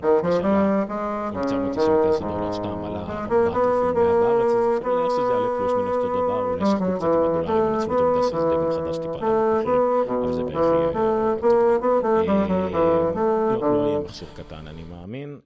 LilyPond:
\new Staff \with { instrumentName = "bassoon" } { \time 4/4 \tempo 4 = 137 dis8 f8 g4 gis4 cis4 | dis4 gis,2 gis8 ais8 | b4 ais2 b4~ | b2. g8 fis8 |
e4 a4 b4 e4~ | e4 a4 b4 b,4 | e4 a4 ais4 b8 a8 | g8 fis8 e4 a4 d4 | }